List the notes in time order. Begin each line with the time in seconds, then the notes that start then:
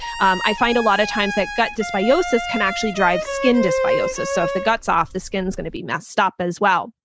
0.00 A#5
0.57 G#5
1.79 F5
2.94 D#5
3.25 C#5
3.53 C5
4.15 C#5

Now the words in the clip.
Um, I find a lot of times that gut dysbiosis can actually drive skin dysbiosis. So if the gut's off, the skin's going to be messed up as well.